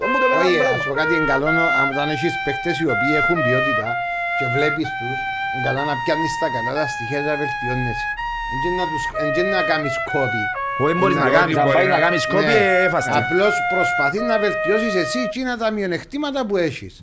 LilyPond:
\new Staff \with { instrumentName = "trumpet" } { \time 4/4 \tempo 4 = 125 c''4 d''4 ais'4 f''4 | g''2 f''4 dis''4 | f''2 g''2 | ais''2 gis''2~ |
gis''4 ais''2 dis''4~ | dis''8 e''8 fis''4 cis''2 | dis''2 f''4 fis''4 | f''4. dis''2~ dis''8 | }